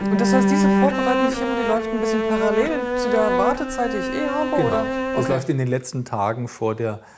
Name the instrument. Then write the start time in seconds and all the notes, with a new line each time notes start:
cello
0.00 G3
0.90 C4
1.33 A#3
1.77 A3
2.66 B3
3.55 C4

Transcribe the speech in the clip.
Und das heißt, diese vorbereitende Chemo, die läuft ein bisschen parallel zu der Wartezeit, die ich eh habe? Genau. Oder? Das läuft in den letzten Tagen vor der